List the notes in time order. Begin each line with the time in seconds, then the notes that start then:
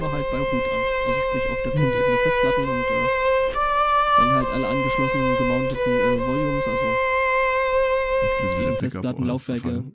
0.00 C5
1.76 B4
2.64 C5
3.54 D5
4.41 C5
5.74 B4
6.18 C5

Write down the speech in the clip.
wir halt bei root an. Also sprich auf der Hm. Grundebene der Festplatten und äh, dann halt alle angeschlossenen gemounteten äh, Volumes, also Inklusive der eben Backup Festplatten, oder Laufwerke,